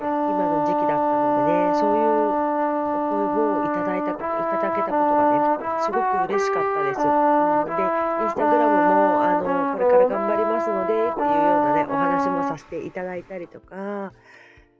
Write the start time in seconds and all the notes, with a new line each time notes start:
0.00 D4
4.20 E4
4.89 D4
5.59 E4
5.92 F#4
6.32 G4
6.96 D4
7.66 E4
8.38 D4
9.45 C#4
9.77 B3
10.12 E4
11.19 D4
11.87 C#4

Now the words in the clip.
今の時期だったのでねそういうお声をいただいたいただけたことがねすごく嬉しかったです。うん、でインスタグラムもあのこれから頑張りますのでっていうようなねお話もさせていただいたりとか